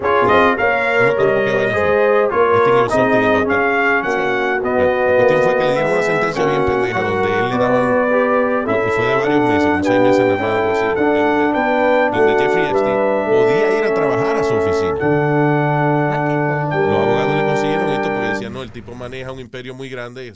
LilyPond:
<<
  \new Staff \with { instrumentName = "trumpet" } { \time 4/4 \tempo 4 = 104 cis''8 dis''8 f''4 dis''2 | cis''4 dis''4 f''4 fis''4 | dis''2 e''4 fis''4~ | fis''4 d''2 e''4 |
fis''4 g''2 fis''4 | g''4 fis''4 e''2~ | e''2 fis''2~ | fis''4 g''2. | }
  \new Staff \with { instrumentName = "horn" } { \time 4/4 gis'4 cis''2 c''4 | ais'4 gis'2 fis'4~ | fis'2 gis'4 fis'4 | ais'4 b'2 a'4~ |
a'4 g'4 a'2 | b'4 fis'4 b'4 a'4~ | a'1~ | a'4 ais'2. | }
  \new Staff \with { instrumentName = "trombone" } { \time 4/4 f'4 ais'2 gis'4 | f'4 dis'4 cis'2 | b2. cis'4 | fis'2 g'4 e'4 |
d'4 b4 e'4 d'4~ | d'1 | cis'2 d'2~ | d'1 | }
  \new Staff \with { instrumentName = "tuba" } { \time 4/4 cis'8 c'8 ais4 g4 gis4 | ais4 c'4 cis'4 ais4 | b4 ais4 gis4 ais4 | fis4 b2 cis'4 |
d'2 cis'4 d'4 | b4 a4 g4 a4~ | a2 d2~ | d4 g2. | }
>>